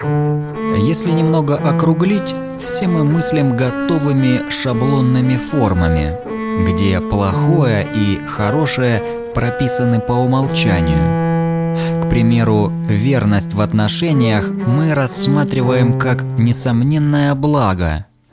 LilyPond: \new Staff \with { instrumentName = "double bass" } { \time 4/4 \tempo 4 = 115 d4 a4 dis4 e4 | c'4 b8 a8 b4 cis'4 | d'4 a4 d'8 cis'8 b4 | a2 d4 d'4 |
b4 ais4 b2 | e1~ | e2. a8 g8 | fis4 g4 c2 | }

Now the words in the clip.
Если немного округлить, все мы мыслим готовыми шаблонными формами– где плохое и хорошее прописаны по умолчанию. К примеру, верность в отношениях мы рассматриваем как несомненное благо,